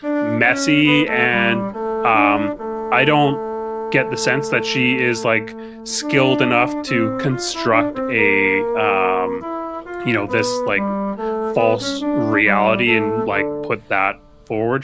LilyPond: \new Staff \with { instrumentName = "bassoon" } { \time 4/4 \tempo 4 = 140 d'4 cis'4 b8 a8 g4 | a4 d'4 a2~ | a1~ | a2 d'2 |
c'4 f'8 e'8 d'8 c'8 ais4~ | ais2 e'4 f'4 | b4 g4 a4 b8 cis'8 | d'4 g4 a4 d4 | }